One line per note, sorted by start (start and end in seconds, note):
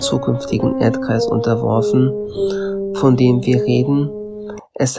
0.00 0.53 C#4
0.58 1.14 C4
1.14 1.72 A#3
1.72 2.29 G#3
2.35 3.46 G3
3.46 4.59 G#3